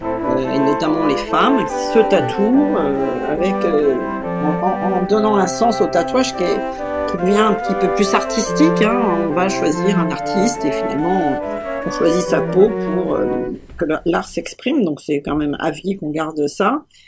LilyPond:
<<
  \new Staff \with { instrumentName = "flute" } { \time 4/4 \tempo 4 = 142 a'8 b'8 c''4 d''4 c''4 | b'4 a'4 g'2 | d''4 c''4 d''2 | e''2. d''8 c''8 |
d''4 f''2 e''4 | d''2 c''2 | f''4 e''4 fis''4 e''4 | d''4 cis''8 d''16 e''16 cis''4 b'4 | }
  \new Staff \with { instrumentName = "flute" } { \time 4/4 e'4 a'4 b'4 a'4 | g'4. fis'8 d'4 e'8 fis'8 | g'8 f'8 e'4 a'4 g'4~ | g'1~ |
g'4 c''4 d''4. c''8~ | c''4 b'4 g'4 a'4~ | a'2. b'8 cis''8~ | cis''8 b'4 ais'16 gis'16 ais'4 fis'4 | }
  \new Staff \with { instrumentName = "horn" } { \time 4/4 c'8 d'8 e'4 f'4 e'4 | d'4. c'8 b4 c'8 a8 | b4 c'2 b4 | c'2. e'4 |
d'4 a'4 g'4. a'16 ais'16 | a'4 g'8 f'8 e'4 f'8 e'8 | d'4 cis'4 d'4. cis'8 | d'8 fis'8 g'8 cis'8 fis'8 e'8 dis'4 | }
  \new Staff \with { instrumentName = "cello" } { \time 4/4 a,4 a4 gis4 a4 | b8 c'8 d'8 c'8 g4 c'4 | g4 a8 g8 f4 g4 | c2. c'4 |
b4 a4 b4 c'4 | f4 g4 c4 f4 | d4 a4 d'4 gis8 ais8 | b4 e4 fis4 b,4 | }
>>